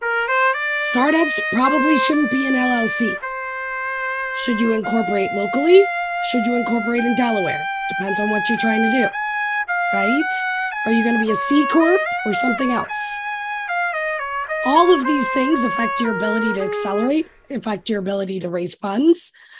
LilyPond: \new Staff \with { instrumentName = "trumpet" } { \time 4/4 \tempo 4 = 112 ais'8 c''8 d''4 dis''4 c''4 | d''2 c''2~ | c''4 f''2.~ | f''4 g''2 gis''4 |
g''4 gis''4 f''4 fis''4 | gis''4 cis''4 dis''8 f''16 fis''16 f''8 cis''8 | gis''4. f''8 dis''8 cis''8 dis''8 cis''8 | c''4 cis''4 ais'4 gis'4 | }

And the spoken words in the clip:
Startups probably shouldn't be an LLC. Should you incorporate locally? Should you incorporate in Delaware? Depends on what you're trying to do, right? Are you going to be a C Corp or something else? All of these things affect your ability to accelerate, affect your ability to raise funds,